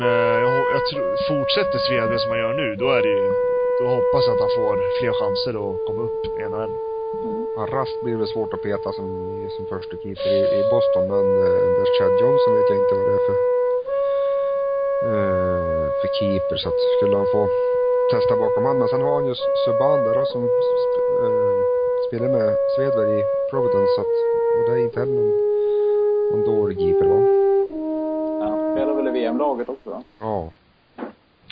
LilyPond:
\new Staff \with { instrumentName = "horn" } { \time 4/4 \tempo 4 = 65 b'4 cis''2 b'4~ | b'2 a'2~ | a'2. cis''4 | b'2. cis''4~ |
cis''2 b'2~ | b'4 cis''4 b'2 | cis''4. b'8 ais'4 gis'4~ | gis'4 g'4 dis'2 | }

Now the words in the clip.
eh, jag, jag tror, fortsätter Svedberg som han gör nu, då är det ju, då hoppas jag att han får fler chanser att komma upp i NHL. Mm. Rast blir väl svårt att peta som, som första keeper i, i Boston men eh, där Chad Johnson vet jag inte vad det är för eh, för keeper så att skulle han få testa bakom han men sen har han ju Subban där då som eh, spelar med Svedberg i Providence så att och det är inte heller någon, någon dålig keeper va? Ja, han spelar väl i VM-laget också va? Ja.